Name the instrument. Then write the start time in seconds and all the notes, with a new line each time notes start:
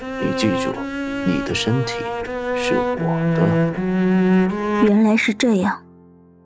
cello
0.00 C4
0.75 C#4
1.50 A#3
2.26 B3
2.97 E3
3.76 F#3
4.50 G#3